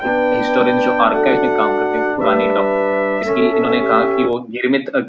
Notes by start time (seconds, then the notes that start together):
0.00 B3 D4 B4 G5
1.11 A3 F#4 F#5
2.17 G3 B4 E5
3.23 A3 C#4 A4
3.78 G4